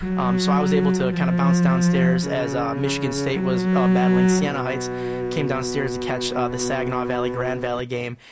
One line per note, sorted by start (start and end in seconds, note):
0.01 1.11 F#3
1.11 2.22 F3
2.22 3.33 C#3
3.34 4.45 F#3
4.45 7.78 B2